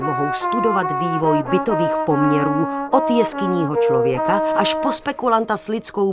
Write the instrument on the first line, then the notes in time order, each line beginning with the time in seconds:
trombone
0.00 F#4
0.41 F4
0.81 F#4
1.23 D#4
1.46 C#4
1.69 D#4
2.09 C#4
2.91 D#4
3.32 C#4
3.71 A#3
4.16 D#4